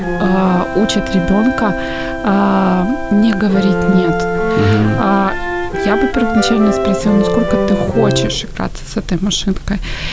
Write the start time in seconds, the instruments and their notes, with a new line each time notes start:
0.00 double bass F3, horn F4, saxophone C5, clarinet G#5
0.43 double bass C4, horn E4, clarinet G5
3.51 double bass F3, horn A4, clarinet F5
4.38 double bass A3
4.83 double bass C4, horn E4, clarinet G5
5.26 horn F4, double bass F4, clarinet A5
5.69 double bass E4, horn G4, clarinet G5
6.12 double bass A3, horn A4, clarinet F5
6.34 double bass B3, horn G4, saxophone D5
6.56 double bass C4, clarinet E5
6.81 saxophone C5
7.02 double bass F3, horn A4, clarinet D5
7.44 double bass G3, horn G4, saxophone B4
7.67 horn F4
7.87 double bass C3, horn E4, saxophone G4, clarinet C5